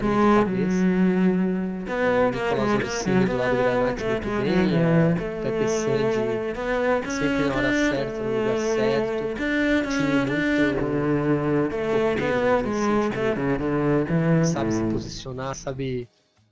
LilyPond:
\new Staff \with { instrumentName = "cello" } { \time 4/4 \tempo 4 = 128 gis4 fis2. | b4 ais8 gis8 ais8 fis8 b4~ | b8 a8 gis8 fis8 e4 a4~ | a2 b4 cis'4 |
d'4 a2. | d'4 cis'4 d'4 d4~ | d4 a4 b4 gis4 | a8 cis8 d4 e4 a,4 | }